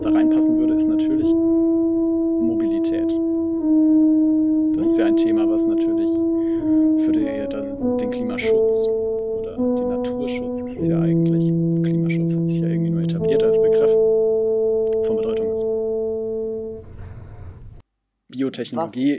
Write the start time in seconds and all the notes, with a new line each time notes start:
0.00 D#4
1.21 E4
3.59 D#4
4.79 E4
6.59 D#4
7.19 C#4
7.81 B3
8.41 A3
9.56 B3
10.79 E3
13.18 A3